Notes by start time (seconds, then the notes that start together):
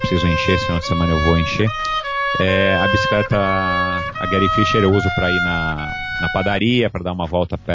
0.00 C5
0.81 C#5
1.66 D#5
2.03 C#5
2.46 C5
3.30 C#5
4.14 D#5
4.92 F5
5.77 F#5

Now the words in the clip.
preciso encher, esse final de semana eu vou encher. É, a bicicleta, a Gary Fisher eu uso para ir na, na padaria, para dar uma volta